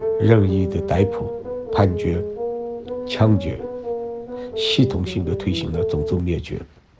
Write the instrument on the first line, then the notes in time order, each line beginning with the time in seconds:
tuba
0.00 A3
0.47 G3
0.95 A#3
1.44 B3
1.66 A3
1.88 G#3
2.36 A#3
2.85 B3
3.32 C#4
3.59 B3
3.83 A#3
4.27 B3
4.52 A3
4.76 G3
5.04 F#3
5.23 G3
5.48 E3
5.73 A3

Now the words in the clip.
任意的逮捕、判决、枪决，系统性的推行了种族灭绝，